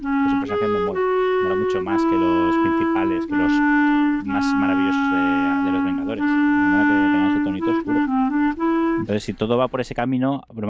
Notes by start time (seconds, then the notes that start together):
0.00 C#4
0.45 G#4
0.92 F#4
1.85 E4
3.27 D4
4.25 C#4
6.16 D4
7.58 E4
7.84 D4
8.06 C4
8.29 D4
8.56 E4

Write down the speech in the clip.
pues un personaje me mola. Mola mucho más que los principales, que los más maravillosos de, los Vengadores. Me mola que tengan su tonito oscuro. Entonces, si todo va por ese camino,